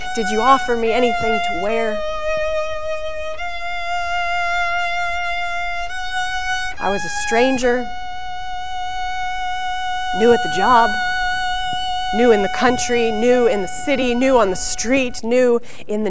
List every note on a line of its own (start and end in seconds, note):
0.00 0.85 F#5
0.86 1.68 F5
1.68 3.36 D#5
3.36 5.88 F5
5.88 6.73 F#5
6.76 7.61 G#5
7.62 15.19 F#5